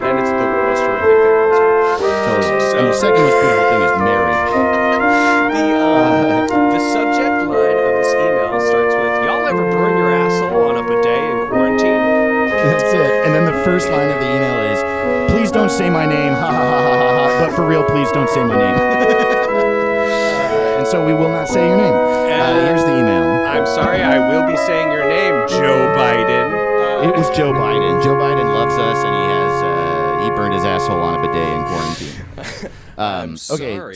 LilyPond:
<<
  \new Staff \with { instrumentName = "trumpet" } { \time 4/4 \tempo 4 = 60 c''2 dis''4 f''4 | d''8 dis''8 f''8 g''4 f''4 dis''8~ | dis''8 d''4 c''4 cis''4 dis''8~ | dis''4. e''2 fis''8~ |
fis''8 dis''4 cis''4 dis''4 e''8~ | e''8 fis''2 gis''4 fis''8~ | fis''8 e''4 dis''4. cis''4~ | cis''1 | }
  \new Staff \with { instrumentName = "horn" } { \time 4/4 g'4 a'4 ais'8 c''4. | ais'2.~ ais'8 c''8~ | c''8 ais'4 a'4 ais'4 gis'8 | ais'8 c''4 cis''2~ cis''8~ |
cis''8 b'4 gis'8 ais'8 b'4.~ | b'8 cis''4 b'2 cis''8 | dis''4 cis''4. c''4 gis'8~ | gis'1 | }
  \new Staff \with { instrumentName = "trombone" } { \time 4/4 e'4. f'8 g'4 f'4~ | f'4. dis'4 f'4.~ | f'2.~ f'8 dis'8~ | dis'8 gis'2. cis'8~ |
cis'8 fis'4 e'4 fis'4 e'8~ | e'4. dis'4 e'4. | dis'8 e'8 gis'8 a'4 gis'8 fis'8 f'8~ | f'1 | }
  \new Staff \with { instrumentName = "tuba" } { \time 4/4 c'8 b8 a4 g4 a4 | ais8 c'8 d'8 dis'4 d'4 a8~ | a8 ais4 f4 ais4 c'8~ | c'8 gis4 cis'4. b8 ais8~ |
ais8 b4 cis'4 b8 a8 gis8~ | gis8 a4 b4 e'4 ais8 | c'8 cis'4 fis4 gis4 cis8~ | cis1 | }
>>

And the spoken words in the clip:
Then it's the most horrific thing possible. Totally. So- and the second most beautiful thing is marriage. The um, the subject line of this email starts with "Y'all ever burn your asshole on a bidet in quarantine?" That's it. And then the first line of the email is, "Please don't say my name, ha ha ha ha ha ha. But for real, please don't say my name." uh, and so we will not say your name. Uh, here's the email. I'm sorry, I will be saying your name, Joe Biden. Uh, it was Joe Biden. Joe Biden loves us, and he has uh, he burned his asshole on a bidet in quarantine. I'm Okay, sorry.